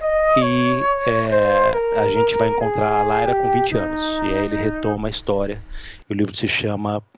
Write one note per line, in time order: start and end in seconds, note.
0.00 0.41 D#5
0.41 1.29 C#5
1.30 1.73 C5
1.73 2.60 A#4
2.60 3.25 G#4
3.25 3.69 G4
3.70 5.01 D#4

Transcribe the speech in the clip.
e é, a gente vai encontrar a Lyra com 20 anos. E aí ele retoma a história. O livro se chama